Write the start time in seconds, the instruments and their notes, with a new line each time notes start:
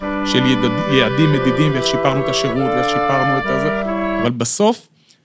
0.00 bassoon G3, clarinet D4, oboe B4, flute D5
0.86 clarinet G4
1.29 bassoon F3
1.72 bassoon E3, flute E5
2.15 oboe C#5
2.55 bassoon D3, clarinet A4, oboe D5, flute F5
3.42 bassoon G3, clarinet A#4, flute E5
3.85 clarinet E4, oboe C#5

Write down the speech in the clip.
של ידד, יעדים מדידים ואיך שיפרנו את השירות ואיך שיפרנו את הזה, אבל בסוף,